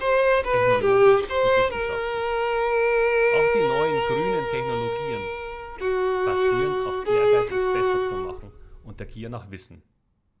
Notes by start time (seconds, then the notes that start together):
0.00 C5
0.44 B4
0.81 G4
1.29 C5
1.70 A#4
5.80 F#4
7.05 G#4
7.50 F#4